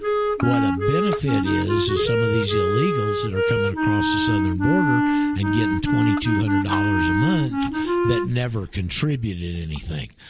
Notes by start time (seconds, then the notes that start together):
0.00 G#4
0.38 C#4
0.77 G#4
1.24 C#4
1.43 D#4
1.66 F4
1.87 F#4
1.96 G#4
2.05 A#4
2.47 G#4
3.32 A#4
3.73 D#4
4.56 D4
5.39 D#4
5.82 D4
6.22 D#4
6.43 D4
6.65 D#4
7.48 C#4
7.70 D#4
7.85 F4